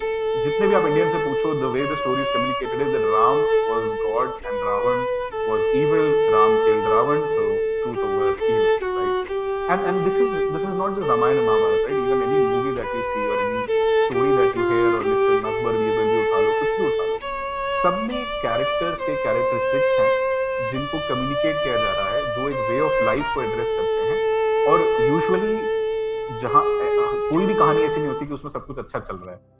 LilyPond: \new Staff \with { instrumentName = "violin" } { \time 4/4 \tempo 4 = 68 a'2 cis''4 a'4~ | a'4 b'4 a'2~ | a'4 g'8 a'8 fis'8 g'4.~ | g'8 a'4 g'4 b'4 a'8 |
g'8 f'8 g'8 a'2 cis''8~ | cis''8 d''4 c''2 d''8~ | d''4. c''8. ais'16 a'4.~ | a'2 gis'4 a'4 | }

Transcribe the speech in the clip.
जितने भी आप इंडियन से पूछो the way the story communicated is that Ram was god and Ravana was evil Ram killed Ravana so truth over evil right and and this is this is not just Ramayana and Mahabharata right even any movie that you see और any story that you hear और listen Akbar भी इधर भी उठा लो कुछ भी उठा लो सब में कैरेक्टर्स के कैरेक्टरिस्टिक्स हैं, जिनको कम्युनिकेट किया जा रहा है, जो एक वे ऑफ़ लाइफ को एड्रेस करते हैं। और यूजुअली जहाँ कोई भी कहानी ऐसी नहीं होती कि उसमें सब कुछ अच्छा चल रहा है